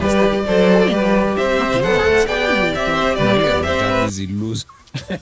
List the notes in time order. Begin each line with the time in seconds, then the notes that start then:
0.00 G3 G4 B4 D5
0.46 F#3 A4 C5
0.89 G3 G4 B4
1.36 C4 C5 E5
1.82 B3 A4 F#5
2.03 A3
2.26 B3 G4 D5 G5
2.74 C4 E5
2.92 C5
3.15 G3 B4 D5
3.41 B3 D5
3.62 C4 C5 E5
3.89 B4